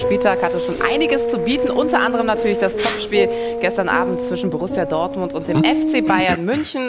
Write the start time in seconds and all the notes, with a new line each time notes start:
0.00 B3
0.79 A#3
1.54 B3
2.33 A#3
2.72 G#3
3.14 A#3
3.90 B3
4.69 C#4
5.47 D#4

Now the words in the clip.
Spieltag hatte schon einiges zu bieten. Unter anderem natürlich das Topspiel gestern Abend zwischen Borussia Dortmund und dem FC Bayern München.